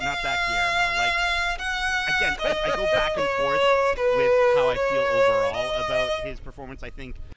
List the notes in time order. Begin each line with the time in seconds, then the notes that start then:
0.00 F5
1.58 F#5
2.39 D#5
3.17 C#5
3.96 B4
4.74 C#5
5.53 D#5